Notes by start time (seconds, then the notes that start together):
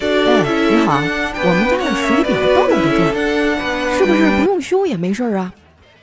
0.00 D4 F#4 A4 D5
0.43 C#4 E4 E5
0.90 D4 F#5
1.33 B3 B4 G5
1.78 A#3 C#4 C#5 F#5
2.02 E5
2.22 B3 F#4 B4 D5
2.66 C#4 E4 E5
2.90 A4
3.13 D4 F#5
3.58 B3 B4
4.01 G3 G5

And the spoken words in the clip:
：“哎，你好，我们家的水表倒着转，是不是不用修也没事儿啊？”